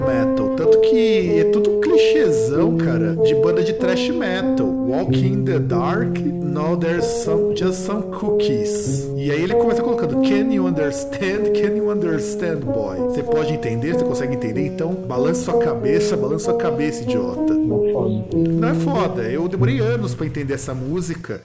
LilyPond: \new Staff \with { instrumentName = "tuba" } { \time 4/4 \tempo 4 = 95 c'4 a4 gis4 a4 | e4 a4 b4 c'4 | c4 f2 ais8 gis8 | fis4 gis4 cis4 ais4 |
c'4 cis'4 gis2 | cis'8 b8 ais4 b4 fis4 | b8 ais8 gis4 ais4 b8 dis'8 | gis8 fis8 e4 fis4 b,4 | }